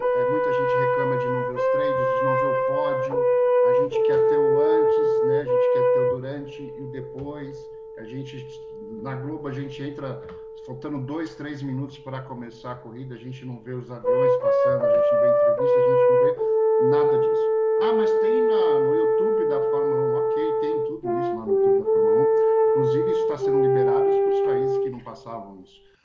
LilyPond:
\new Staff \with { instrumentName = "horn" } { \time 4/4 \tempo 4 = 77 b'2 c''2 | b'4 a'2 b'4 | a'1~ | a'1~ |
a'2 b'8 cis''8 d''4 | b'4 a'2.~ | a'2. f'8 g'8 | a'2 g'2 | }